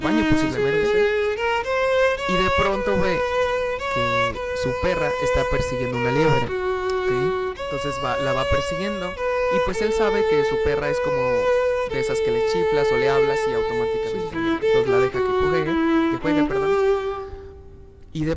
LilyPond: \new Staff \with { instrumentName = "violin" } { \time 4/4 \tempo 4 = 111 dis'4 gis'4. ais'8 c''4 | cis''4 b'2 cis''4 | b'2. ais'4 | fis'2 cis''2~ |
cis''4 b'4 a'2 | b'2 a'2~ | a'2~ a'8 e'8 a'8 g'8 | fis'4 e'4 d'8 g'4. | }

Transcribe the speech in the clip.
baño posiblemente. Sí, puede ser. Y de pronto ve que su perra está persiguiendo una liebre. Ok. Entonces va, la va persiguiendo. Y pues él sabe que su perra es como de esas que le chiflas o le hablas y automáticamente Sí, sí, sí. viene. Entonces la deja que juegue, que juegue, perdón. Y de